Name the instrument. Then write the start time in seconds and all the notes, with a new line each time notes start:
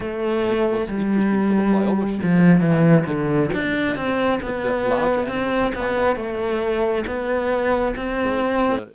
cello
0.00 A3
0.87 G3
2.23 F3
2.60 E3
3.06 D3
3.54 D4
3.95 C4
4.42 B3
5.27 C4
5.74 B3
6.16 A3
7.06 B3
7.96 C4